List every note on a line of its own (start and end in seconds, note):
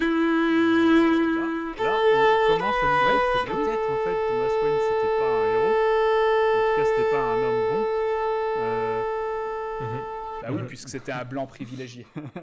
0.00 1.74 E4
1.78 2.59 A4
2.59 3.46 B4
3.47 10.42 A4